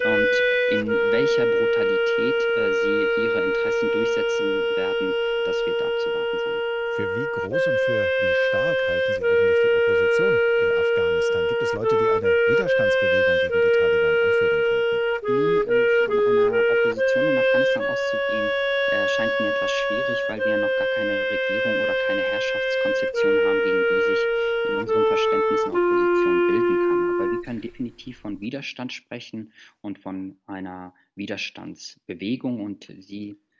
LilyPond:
\new Staff \with { instrumentName = "clarinet" } { \time 4/4 \tempo 4 = 70 b'4 ais'2.~ | ais'1~ | ais'8. c''2 ais'4~ ais'16~ | ais'4.~ ais'16 a'8 ais'8 c''4 ais'16~ |
ais'4.~ ais'16 gis'8 ais'8 gis'8 ais'8 c''16~ | c''8. cis''2. c''16~ | c''2. ais'4~ | ais'4 a'4 f'2 | }